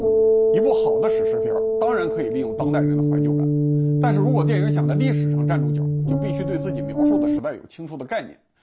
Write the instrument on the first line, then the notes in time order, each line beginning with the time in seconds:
tuba
0.00 A3
2.58 D3
6.07 C#4
6.94 D4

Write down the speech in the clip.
一部好的史诗片，当然可以利用当代人的怀旧感，但是如果电影想在历史上站住脚，就必须对自己描述的时代有清楚的概念，